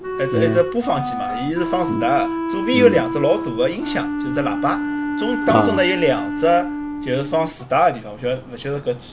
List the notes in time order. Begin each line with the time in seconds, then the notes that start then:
0.00 F#4
0.77 B3
1.52 E4
3.76 D4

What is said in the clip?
一只一只播放机嘛，伊是放磁带个，左边有两只老大个音响，就是只喇叭，中当中呢有两只就是放磁带个地方，勿晓得勿晓得搿